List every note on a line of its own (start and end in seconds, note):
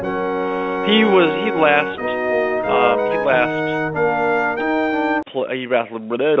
0.00 1.96 F#3
0.00 1.98 C#4
0.00 1.98 A#4
0.00 1.97 F#5
1.97 2.29 B3
1.97 3.92 D#4
1.97 2.63 F#4
1.97 2.62 D#5
2.29 2.61 A#3
2.63 3.29 G#3
2.63 3.28 B4
2.63 2.96 F5
2.97 3.10 F#5
3.10 3.26 G#5
3.27 3.94 D#3
3.27 5.23 A#4
3.27 3.92 F#5
3.92 4.59 A#3
3.92 4.57 D4
3.92 4.56 F5
4.56 5.23 D#4
4.56 4.91 D#4
4.56 5.21 G5
4.91 5.23 D4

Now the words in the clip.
He was he last um he last he wrestled